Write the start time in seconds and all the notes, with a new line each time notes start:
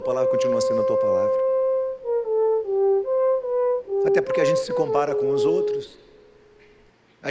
0.00 C5
2.03 A#4
2.24 A4
2.64 G4
3.04 C5
3.41 B4
3.87 G4
4.25 C5
4.67 B4
4.86 A4
5.04 G#4